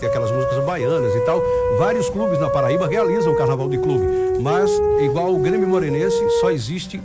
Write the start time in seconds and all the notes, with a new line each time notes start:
0.00 C#5
0.78 B4
2.16 C#5
2.86 A#4
3.57 F#4
4.44 G#4
5.15 F#4
5.87 A#4